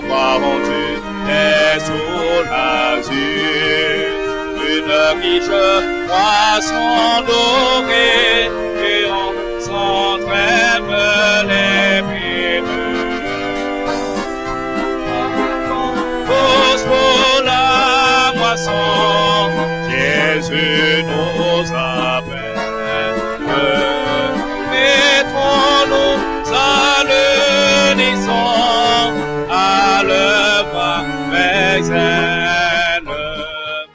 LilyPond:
<<
  \new Staff \with { instrumentName = "violin" } { \time 4/4 \tempo 4 = 59 ais'4 dis''4 f''4 dis''4~ | dis''4 f''4 g''4 f''4 | dis''4 d''2 dis''4 | f''2 e''8. dis''16 e''8 fis''8~ |
fis''4. g''2~ g''8 | gis''2 e''4 fis''4 | g''2 fis''4 e''8 fis''16 g''16 | fis''4 e''4 fis''4 gis'4 | }
  \new Staff \with { instrumentName = "violin" } { \time 4/4 f'4 ais'2.~ | ais'2. c''4~ | c''4 ais'2. | f'4 g'2. |
c''4 b'2.~ | b'2 cis''4 a'4 | b'4 a'2 b'4 | a'2. e'4 | }
  \new Staff \with { instrumentName = "viola" } { \time 4/4 d'4 dis'4. d'8 g'4~ | g'4 f'4 dis'4 c'4 | f'2. ais4 | c'4 d'4 e'2~ |
e'4 dis'4 e'2~ | e'2. d'4~ | d'4 e'4 d'2~ | d'4 cis'4 d'8 cis'8 b4 | }
  \new Staff \with { instrumentName = "cello" } { \time 4/4 gis4 g8 dis8 ais4 dis4 | dis'4 d'4 dis'4 a4~ | a4 ais4 gis4 g4 | a4 b4 c'4. b8 |
a4 b4 e2~ | e2 a4 d'8 c'8 | b4 cis'4 d'4 g4 | a8 d8 a4 d4 e4 | }
>>